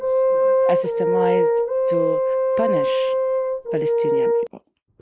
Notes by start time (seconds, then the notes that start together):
0.00 C5
0.84 A#4
1.67 C5
3.65 A#4